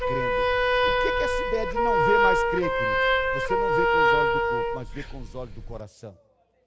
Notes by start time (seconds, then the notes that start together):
0.00 B4
1.74 A#4
2.61 C5
3.49 A#4